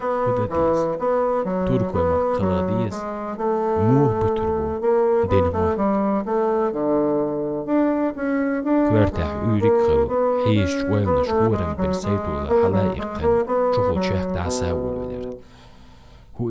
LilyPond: \new Staff \with { instrumentName = "bassoon" } { \time 4/4 \tempo 4 = 125 b4 e4 b4 fis4 | b4 fis4 gis4 a4~ | a2 ais4 b8 a8 | g4 a4 d2 |
d'4 cis'4 d'4 gis4 | ais4 b4 cis'4 b8 a8 | gis8 fis8 gis4 ais8 fis8 gis8 ais8 | b4 fis4 b,2 | }